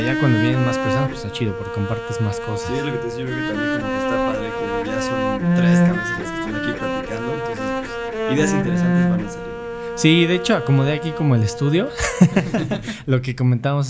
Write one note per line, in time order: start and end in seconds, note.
0.00 0.53 D#4
0.53 1.07 C4
1.11 3.27 A#3
3.28 3.54 D#4
3.54 3.80 D4
3.80 4.34 C4
4.34 4.86 A#3
4.86 5.40 C4
5.40 5.94 F3
5.94 6.21 F4
6.23 6.50 E4
6.50 6.77 D4
6.78 7.04 C4
7.04 7.57 A#3
7.57 7.84 C4
7.86 8.13 A#3
8.13 8.37 A3
8.37 8.64 G3
8.65 9.19 F3
9.22 12.46 A#3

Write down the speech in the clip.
ya cuando vienen más personas, pues está chido porque compartes más cosas. Sí, es lo que te decía, yo creo que también como que está padre que ya son tres cabezas las que están aquí platicando, entonces pues, ideas interesantes van a salir hoy. Sí, de hecho acomodé aquí como el estudio. Lo que comentábamos